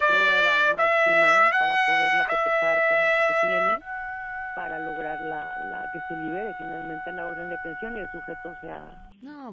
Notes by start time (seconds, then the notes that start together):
0.00 D5
0.77 E5
1.52 F#5
2.28 E5
3.79 F#5